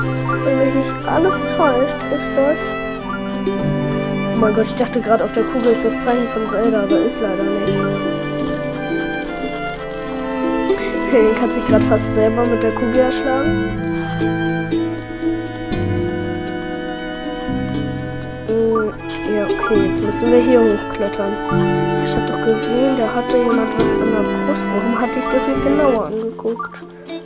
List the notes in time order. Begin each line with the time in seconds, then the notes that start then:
0.01 C4 E4 G4 C5
0.97 B3 D4 D5
2.00 A3 C4 E5
2.99 G3 B3 D5
4.98 C4 E5
6.73 B3 D4 D5
8.75 G5
9.28 F5
9.74 C4 E5
10.22 A4
10.74 G#3 B3 B4
11.75 A3 E4 C5
12.77 F#5
13.74 E3 B4 G5
14.75 B3 D#4 F#5
18.97 E4 G#5
20.02 C#4 A4 A5
21.00 D4 F#5
22.50 C#4
23.00 B3 B4
23.51 A3
23.99 G3 E5
25.00 A3 C#4 A4
25.50 G4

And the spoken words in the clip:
wenn mich nicht alles täuscht, ist das. Oh mein Gott, ich dachte gerade auf der Kugel ist das Zeichen von Zelda, aber ist leider nicht. Den kann sich gerade fast selber mit der Kugel erschlagen. Okay, jetzt müssen wir hier hochklettern. Ich habe doch gesehen, da hatte jemand was an der Brust. Warum hatte ich das nicht genauer angeguckt?